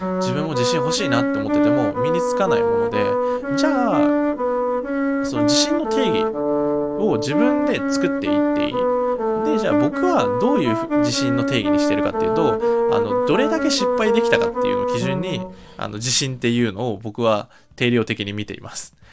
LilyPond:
\new Staff \with { instrumentName = "bassoon" } { \time 4/4 \tempo 4 = 124 fis4 b4 cis'4 d'4 | b4 ais4 b4 cis'4 | d'4 b4 cis'4 d'4 | a4 d2 d'4 |
cis'4 d'4 b4 a4 | d'8 cis'8 b4 e'8 d'8 cis'4 | d'4 a4 ais4 b8 a8 | cis'8 b8 ais4 b4 fis4 | }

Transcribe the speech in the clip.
自分も自信欲しいなって思ってても身につかないもので、じゃあ、その自信の定義を自分で作っていっていい？で、じゃあ僕はどういう自信の定義にしてるかっていうと、あの、どれだけ失敗できたかっていうのを基準に、あの、自信っていうのを僕は定量的に見ています。